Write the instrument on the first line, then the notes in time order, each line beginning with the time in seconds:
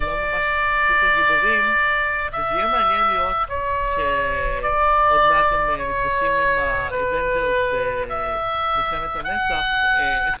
oboe
0.00 D5
2.31 E5
3.48 C#5
4.62 D5
5.77 C#5
6.90 B4
8.09 E5
9.24 F#5